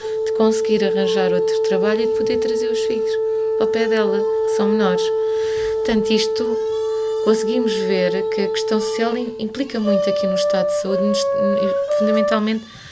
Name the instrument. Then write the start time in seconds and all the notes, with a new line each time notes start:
horn
0.00 A4
9.84 D5
10.87 C#5
11.88 D5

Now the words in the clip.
de conseguir arranjar outro trabalho e de poder trazer os filhos ao pé dela, que são menores. Portanto, isto conseguimos ver que a questão social implica muito aqui no estado de saúde, fundamentalmente